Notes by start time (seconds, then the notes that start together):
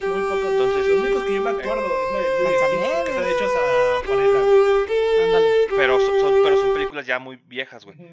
0.00 G4
1.63 C5
3.22 B4
4.06 G4
4.88 A4
5.69 G4